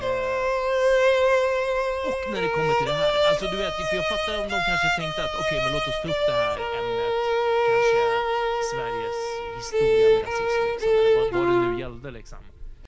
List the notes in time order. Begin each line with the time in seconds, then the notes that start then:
0.00 C5
2.34 A#4
2.86 D5
3.41 D#5
4.49 F5
4.99 D#5
6.07 D5
6.57 A#4
9.71 A4
10.25 A#4
10.80 A4
11.31 F4